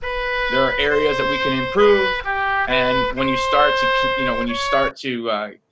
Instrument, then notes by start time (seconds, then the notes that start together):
oboe
0.02 B4
0.90 C5
1.77 B4
2.24 G4
2.68 B4
3.16 C5
4.47 C#5